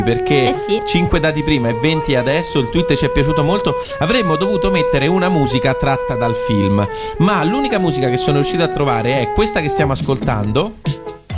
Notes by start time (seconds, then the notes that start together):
0.00 F#4
0.54 G#4
1.10 A#4
2.74 B4
3.88 C#5
4.41 B4
4.96 G#4
5.50 B4
6.87 A4
7.16 G#4
7.69 F#4
8.82 G#4
9.63 G4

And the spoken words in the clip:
perché Eh sì. 5 dati prima e 20 adesso, il tweet ci è piaciuto molto, avremmo dovuto mettere una musica tratta dal film. Ma l'unica musica che sono riuscito a trovare è questa che stiamo ascoltando.